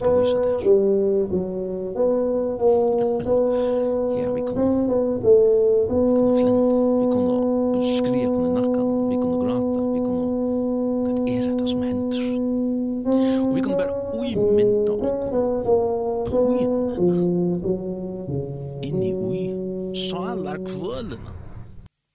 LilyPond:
\new Staff \with { instrumentName = "tuba" } { \time 4/4 \tempo 4 = 92 b4 g4 fis4 b4 | ais4 b2 c'8 b8 | a4 b2.~ | b1~ |
b1 | c'4 cis'4 gis4 cis'8 b8 | ais4 b4 f4 fis4 | cis4 fis2. | }